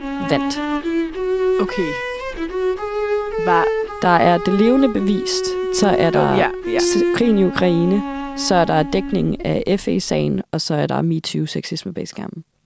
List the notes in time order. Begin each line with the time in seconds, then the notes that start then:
0.00 C#4
0.54 D4
0.83 E4
1.14 F#4
1.68 B4
2.20 C5
2.37 E4
2.49 F#4
2.77 G#4
3.31 A4
3.87 G#4
4.97 F#4
6.64 F4
7.19 C#4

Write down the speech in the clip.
vandt? Okay. Var... Der er det levende bevist, så er der Oh, ja. s- krigen i Ukraine, så er der dækning af FE-sagen, og så er der MeToo sexisme bag skærmen.